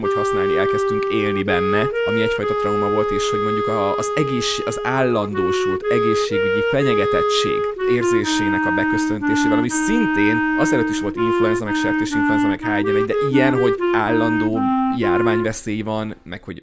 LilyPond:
\new Staff \with { instrumentName = "clarinet" } { \time 4/4 \tempo 4 = 124 g'2. gis'4 | ais'4 gis'2.~ | gis'2. fis'4 | gis'4 ais'4 gis'2 |
fis'8 f'8 dis'2 d'4 | dis'2. f'4 | dis'4 d'4 dis'8 g'8 gis'8 d'8 | g'8 f'8 dis'4 c'4 f'4 | }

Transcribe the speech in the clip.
hogy használni, elkezdtünk élni benne, ami egyfajta trauma volt, és hogy mondjuk az egész, az állandósult egészségügyi fel fenyegetettség érzésének a beköszöntésével, ami szintén azelőtt is volt influenza, meg sertésinfluenza, meg H1N1, de ilyen, hogy állandó járványveszély van, meg hogy